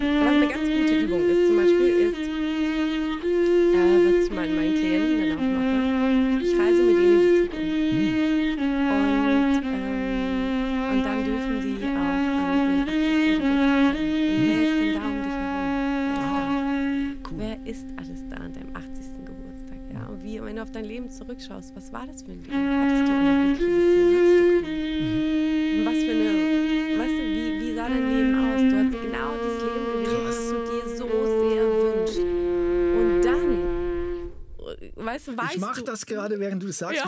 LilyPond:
\new Staff \with { instrumentName = "viola" } { \time 4/4 \tempo 4 = 56 d'8 dis'8 f'4 dis'4 f'4 | dis'4 c'4 f'4 dis'4 | cis'4 c'2 cis'4 | dis'8 cis'8 dis'4 cis'2 |
c'1~ | c'4 cis'4 f'4 dis'4~ | dis'2 c'4 ais4~ | ais4 a4 f2 | }